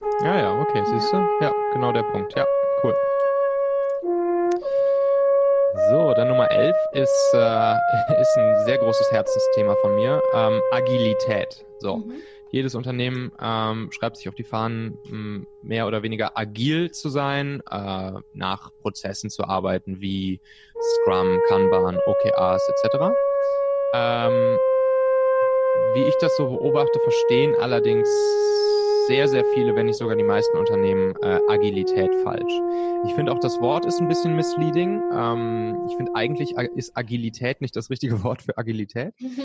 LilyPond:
\new Staff \with { instrumentName = "horn" } { \time 4/4 \tempo 4 = 52 gis'2 cis''4. f'8 | cis''4 dis''4 cis''8 f''8 dis''8 cis''8 | c''2 gis'2~ | gis'1~ |
gis'2 ais'4 cis''4~ | cis''4 c''2 ais'4 | gis'2 ais'4 gis'8 fis'8 | f'1 | }